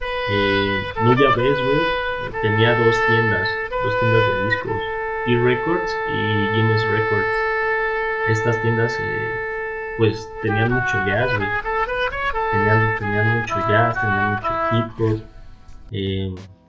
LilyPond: \new Staff \with { instrumentName = "oboe" } { \time 4/4 \tempo 4 = 129 b'2 a'8 d''8 b'4~ | b'4 a'2. | b'2 a'2~ | a'1~ |
a'1~ | a'2~ a'8 g'8 fis'4 | b'8 gis'8 a'8 b'8 cis''8 a'4. | gis'4 e'4 fis'4 e'4 | }